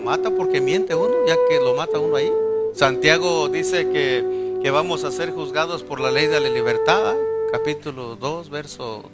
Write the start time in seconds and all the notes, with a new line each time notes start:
0.00 F#4
0.89 B4
1.84 A4
2.76 F#4
5.97 A4